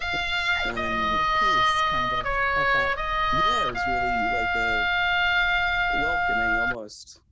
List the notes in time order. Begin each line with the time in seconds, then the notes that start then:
0.00 F5
0.76 D#5
2.24 C#5
2.96 D#5
3.74 F5